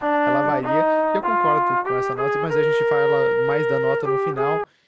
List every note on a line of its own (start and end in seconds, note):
0.01 0.63 D4
0.64 1.23 D#4
1.23 1.85 F4
1.85 2.16 G4
2.16 2.47 G#4
2.49 4.04 A#4
4.04 4.35 G4
4.36 4.64 G#4